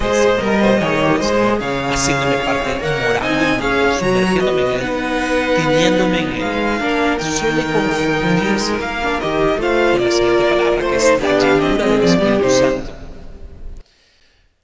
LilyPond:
<<
  \new Staff \with { instrumentName = "violin" } { \time 4/4 \tempo 4 = 150 dis''1 | f''2. fis''4 | gis''4 f''4 ais''4 dis''4 | fis''1 |
f''2 g''2~ | g''2 f''4 dis''4 | f''4 d''2 c''4 | d''8 f''8 dis''4 d''4 c''4 | }
  \new Staff \with { instrumentName = "violin" } { \time 4/4 c''4 ais'8 c''8 cis''4 c''4 | cis''1 | dis''4 cis''2 b'4~ | b'1~ |
b'4 ais'2.~ | ais'1 | c''4 ais'2 c''4 | g'4. gis'4 g'4. | }
  \new Staff \with { instrumentName = "viola" } { \time 4/4 gis'4 ais'4 gis'8 g'8 gis'4~ | gis'2. ais'4 | dis'4 gis'4 fis'2 | dis'1~ |
dis'4 d'4 dis'2~ | dis'2~ dis'8 d'8 g'4 | f'2.~ f'8 dis'8 | d'4. c'4 b8 dis'4 | }
  \new Staff \with { instrumentName = "cello" } { \time 4/4 gis4 g4 dis4 gis4 | cis2 cis'8 c'8 ais4 | c'4 cis'4 fis4 b4~ | b1 |
gis4 ais4 dis2~ | dis8 f8 g8 gis8 ais4 dis4 | a4 ais2 a4 | b4 c'8 gis8 f8 g8 c4 | }
>>